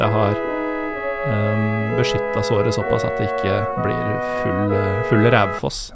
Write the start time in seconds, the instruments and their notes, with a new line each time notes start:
0.00 tuba E4, trombone G#4, horn B4, trumpet E5
0.47 tuba D#4
0.91 tuba C#4, horn C#5
1.88 tuba G#3, horn B4
2.80 tuba A#3, trombone F#4, horn C#5
3.73 tuba B3, horn B4, trumpet D#5
4.67 tuba A#3, trombone G#4, trumpet E5
5.15 tuba G#3